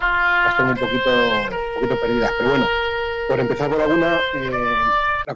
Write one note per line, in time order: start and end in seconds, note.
0.00 0.75 F4
0.75 1.50 C5
1.51 3.76 A#4
3.77 4.51 C5
4.51 5.25 D5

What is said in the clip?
las tengo un poquito, un poquito perdidas, pero bueno, por empezar por alguna, la